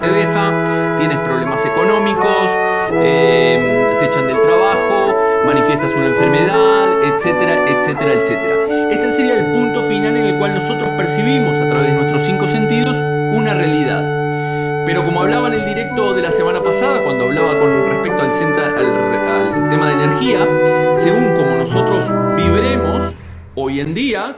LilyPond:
<<
  \new Staff \with { instrumentName = "trumpet" } { \time 4/4 \tempo 4 = 83 b'2 cis''4 dis''4 | e''2 cis''4 a'4 | b'4 a'4 d''4 e''4 | fis''1~ |
fis''1~ | fis''2. e''4~ | e''4 d''4 b'4 a'4 | b'4 g'4 fis'8 e'4. | }
  \new Staff \with { instrumentName = "horn" } { \time 4/4 gis'2 a'2 | gis'4 b'4 a'2 | gis'4 a'4 fis'4 a'4~ | a'1~ |
a'1~ | a'2 b'2 | a'2~ a'8 g'8 fis'4~ | fis'4. e'8 dis'4 b4 | }
  \new Staff \with { instrumentName = "trombone" } { \time 4/4 e'2. fis'4 | b4 e'2.~ | e'8 d'8 cis'4 d'4 cis'4 | d'1~ |
d'1~ | d'1 | cis'4 d'2~ d'8 cis'8 | b2 a8 g4. | }
  \new Staff \with { instrumentName = "tuba" } { \time 4/4 e2 a4 fis4 | e4 gis4 a8 b8 cis'8 d'8 | e'8 e8 a4 b4 a4 | d'4 d2.~ |
d1~ | d4 d'8 cis'8 b8 a8 g4 | a8 g8 fis4 g4 d4 | dis4 e4 b,4 e,4 | }
>>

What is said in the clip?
te deja, tienes problemas económicos, eh, te echan del trabajo, manifiestas una enfermedad, etcétera, etcétera, etcétera. Este sería el punto final en el cual nosotros percibimos a través de nuestros cinco sentidos una realidad. Pero como hablaba en el directo de la semana pasada, cuando hablaba con respecto al, al, tema de energía, según como nosotros vibremos hoy en día,